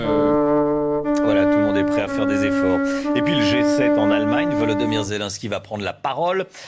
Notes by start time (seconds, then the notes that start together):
0.02 D3
1.02 D4
2.05 C#4
3.02 D4